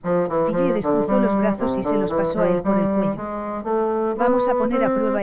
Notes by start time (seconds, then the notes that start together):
0.04 F3
0.29 E3
0.51 F3
0.83 D3
1.06 G3
1.57 C3
1.83 D3
2.08 E3
2.35 F3
2.63 G3
3.16 G#3
3.63 A3
4.16 B3
4.71 C4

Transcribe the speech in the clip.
Tilly descruzó los brazos y se los pasó a él por el cuello. Vamos a poner a prueba